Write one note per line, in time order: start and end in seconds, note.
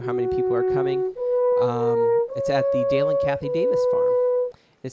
0.00 1.12 F#4
1.15 1.71 B4
1.71 2.27 A#4
2.28 3.40 C#5
3.41 4.52 B4